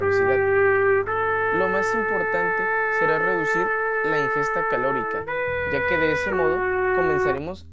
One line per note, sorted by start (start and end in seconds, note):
0.00 1.05 G4
1.07 5.27 A4
5.27 6.32 B4
6.32 7.37 F#4